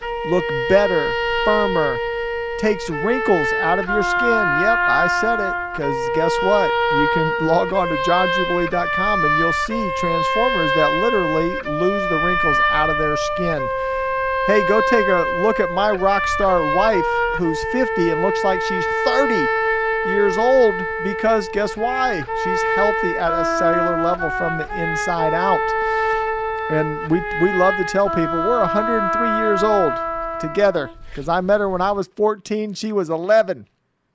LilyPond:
\new Staff \with { instrumentName = "oboe" } { \time 4/4 \tempo 4 = 62 ais'2. a'4 | f'2 ais'2 | c''4 d''4 c''2 | d''2 c''2~ |
c''8 d''8 c''8 ais'8 a'2~ | a'2~ a'8 gis'8 a'4 | e'4 fis'8 gis'8 a'2 | gis'4 e'2. | }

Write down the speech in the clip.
look better, firmer, takes wrinkles out of your skin. Yep, I said it because guess what? You can log on to johnjubilee.com and you'll see transformers that literally lose the wrinkles out of their skin. Hey, go take a look at my rock star wife who's 50 and looks like she's 30 years old because guess why? She's healthy at a cellular level from the inside out. And we we love to tell people we're 103 years old together because I met her when I was 14, she was 11.